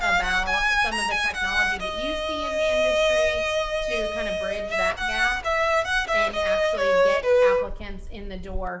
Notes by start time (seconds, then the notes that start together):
0.00 F5
0.22 F#5
0.46 G#5
0.91 A#5
1.11 G#5
1.33 F#5
1.79 D#5
4.70 E5
4.97 F#5
5.44 E5
5.84 F#5
6.07 E5
6.33 D#5
6.77 C#5
7.22 B4